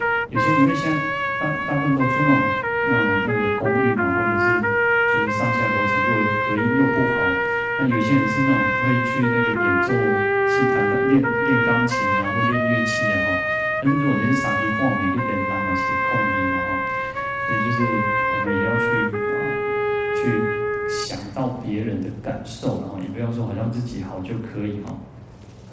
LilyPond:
\new Staff \with { instrumentName = "trumpet" } { \time 4/4 \tempo 4 = 91 ais'8 c''8 cis''2 c''4 | ais'4 gis'8 g'8 f'4 ais'4 | c''2 ais'2 | c''2 ais'8 f'8 g'4~ |
g'4 ais'4 c''8 cis''8 dis''4~ | dis''4 cis''2 c''4~ | c''2 cis''4 c''4 | ais'4 gis'2. | }